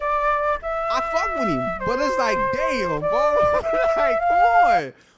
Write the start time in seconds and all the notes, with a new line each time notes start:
0.00 D5
0.62 E5
1.79 C5
3.00 D5
3.62 E5
4.19 F5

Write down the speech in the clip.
I fuck with him, but it's like, damn, bro. like, come on.